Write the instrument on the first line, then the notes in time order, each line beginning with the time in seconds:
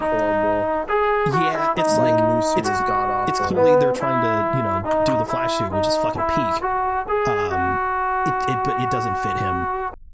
trombone
0.00 D#4
0.88 G#4
1.32 F#4
1.55 E4
1.76 D#4
2.64 F#4
3.55 B3
3.99 E4
4.84 D#4
5.27 E4
5.71 D#4
6.17 E4
6.61 F#4
7.08 G#4
7.50 F#4